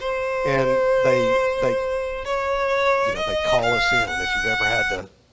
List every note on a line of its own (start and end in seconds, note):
0.00 2.24 C5
2.24 3.15 C#5
3.15 3.61 D#5
3.62 4.07 F5
4.07 4.98 F#5